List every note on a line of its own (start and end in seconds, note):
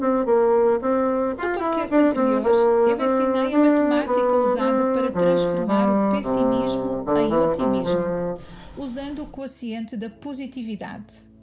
0.00 0.25 C4
0.25 0.79 A#3
0.81 1.35 C4
1.38 1.59 F4
1.59 1.86 E4
1.90 2.14 D4
2.14 2.41 C4
2.43 2.97 A#3
2.98 3.51 C4
3.51 4.05 D4
4.06 4.57 B3
4.57 5.11 C4
5.14 5.66 F3
5.66 6.20 G3
6.22 7.03 C3
7.05 7.28 D3
7.28 7.55 E3
7.57 7.83 C3
7.83 8.37 F3